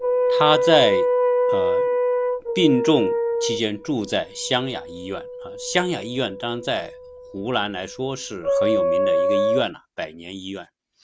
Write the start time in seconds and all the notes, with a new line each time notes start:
0.00 B4
2.45 A#4
3.63 B4
8.43 C#5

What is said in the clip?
他在呃病重期间住在湘雅医院啊，湘雅医院当然在湖南来说是很有名的一个医院了，百年医院。